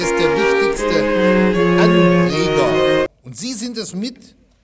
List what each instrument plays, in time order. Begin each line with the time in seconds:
0.00 cello A#3, viola C#4, violin F4 A#4
0.35 violin G4
0.76 cello G#3, viola D#4, violin G#4 C5
1.15 cello F#3
1.53 cello F3, viola F4, violin C#5
2.29 cello D#3, viola F#4, violin A#4 D#5
2.73 violin C5